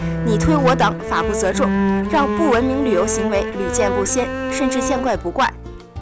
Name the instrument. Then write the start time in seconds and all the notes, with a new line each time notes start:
cello
0.00 E3
0.99 A3
1.53 G3
2.04 G#3
2.54 A3
3.53 B3
4.07 C4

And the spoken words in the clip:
你推我挡，法不责众，让不文明旅游行为屡见不鲜，甚至见怪不怪。